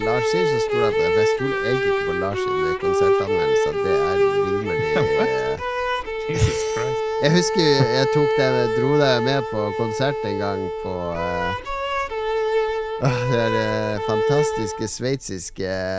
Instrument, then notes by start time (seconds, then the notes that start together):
violin
0.00 A4
0.68 G#4
0.92 A4
1.38 G4
2.33 F#4
2.80 G4
3.26 A4
3.72 G4
4.64 A4
5.58 B4
6.05 A4
11.15 B4
11.65 C#5
12.09 A4
13.04 B4
13.95 A4